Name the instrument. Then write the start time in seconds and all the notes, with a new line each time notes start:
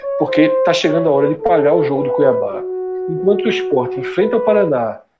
horn
0.00 C#5
0.25 C5
0.81 C#5
1.10 B4
1.39 A4
1.93 B4
2.49 F#4
4.17 B4